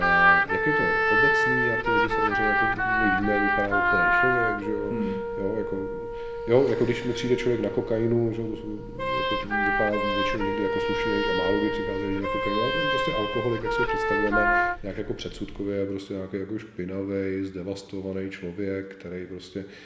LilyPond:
\new Staff \with { instrumentName = "oboe" } { \time 4/4 \tempo 4 = 130 g'4 a'2. | ais'8 a'8 g'4 fis'4 g'4 | f'2 ais'2~ | ais'1~ |
ais'2.~ ais'8 c''8~ | c''8 g'4 c''4 ais'4.~ | ais'2~ ais'8 c''4.~ | c''4. ais'8 a'4 f'4 | }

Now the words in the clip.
jak je to obecný a ty lidi samozřejmě, jako my víme, jak vypadá opilý člověk, že jo? Hmm. jo jako, Jo, jako když mi přijde člověk na kokainu, že, jako to vypadá většinou někdy jako slušnější a málo kdy přichází lidi na kokainu, ale prostě alkoholik, jak si ho představujeme, nějak jako předsudkově, prostě nějaký jako špinavý, zdevastovaný člověk, který prostě